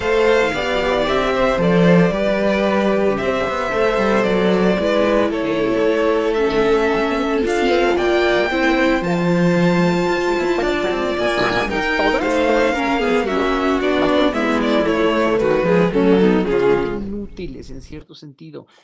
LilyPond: <<
  \new Staff \with { instrumentName = "violin" } { \time 4/4 \tempo 4 = 113 f''2 e''4 d''4~ | d''2 e''2 | d''2 cis''2 | e''2 f''4 g''4~ |
g''4 a''2.~ | a''4 gis''4 g''4 f''4~ | f''4 e''4 d''4 e''8 d''8 | cis''4 b'4 a'4 gis'4 | }
  \new Staff \with { instrumentName = "violin" } { \time 4/4 c''4 d''4. c''4. | b'2 c''2~ | c''4 b'4 a'2~ | a'2. d''4 |
c''1 | d''2 ais'4 c''4 | ais'8 gis'8 fis'2 e'4~ | e'4 fis'8 gis'8 cis'8 dis'8 f'4 | }
  \new Staff \with { instrumentName = "viola" } { \time 4/4 a'4 g'2 a'4 | g'2. a'4~ | a'4 e'2. | cis'2 f'2 |
e'4 f'2.~ | f'2 dis'2 | cis'8 b8 cis'4 d'4 b4 | a4. gis8 a8 b8 cis'4 | }
  \new Staff \with { instrumentName = "cello" } { \time 4/4 a4 b4 c'4 f4 | g2 c'8 b8 a8 g8 | fis4 gis4 a2~ | a2 d'8 c'8 ais4 |
c'4 f2 f'8 e'8 | d'8 c'8 ais4 dis'4 a4 | ais2 b4 gis4 | a4 dis8 f8 fis4 cis4 | }
>>